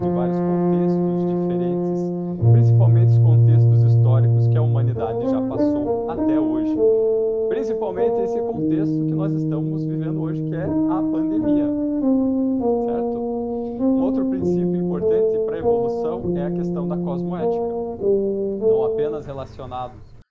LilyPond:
\new Staff \with { instrumentName = "tuba" } { \time 4/4 \tempo 4 = 100 f1 | ais,1~ | ais,16 ais8 c'8 d'8 ais8 dis'4 a8.~ | a4~ a16 ais4 dis4.~ dis16~ |
dis4.~ dis16 dis'4~ dis'16 d'4 | c'4 ais2 c'4 | f4 a4 ais4 f4~ | f4 ais4 g4 a4 | }